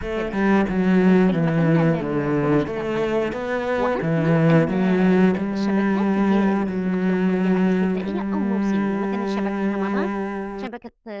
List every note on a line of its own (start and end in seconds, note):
0.02 0.32 A3
0.32 0.65 G3
0.68 1.32 F#3
1.32 1.99 E3
2.00 2.66 D3
2.66 3.32 A3
3.32 3.98 B3
4.01 4.68 E3
4.68 5.35 F#3
5.37 6.66 G3
6.66 8.00 F#3
8.03 10.67 G3